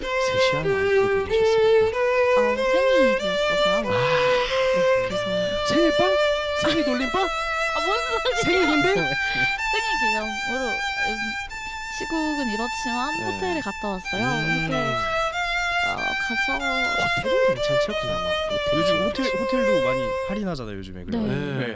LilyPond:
\new Staff \with { instrumentName = "violin" } { \time 4/4 \tempo 4 = 94 c''4 g'4 a'4 b'4 | c''4 d''4 b'4 c''4 | d''2. e''4~ | e''4 f''4 g''4 a''4 |
g''2 a''2~ | a''2 g''4 e''4 | f''4 g''4 f''4 c''8 d''8 | dis''4 d''4 c''2 | }